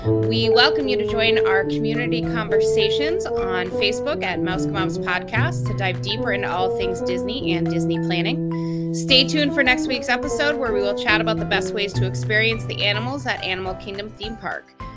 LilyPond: \new Staff \with { instrumentName = "tuba" } { \time 4/4 \tempo 4 = 146 a,4 a4 gis4 a4 | d4 e4 a2 | ais4 b4 fis8 e8 d8 e8 | fis4 b,2 b4 |
ais4 b4 e2~ | e2. e'8 dis'8 | cis'8 b8 ais4 b4 e4 | fis4 b,2. | }